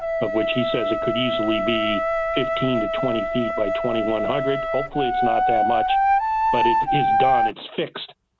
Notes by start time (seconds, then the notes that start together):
0.00 E5
4.90 F#5
5.87 G5
6.19 A5
6.85 G5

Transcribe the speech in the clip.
of which he says it could easily be 15 to 20 feet by 2100. Hopefully, it's not that much, but it is done. It's fixed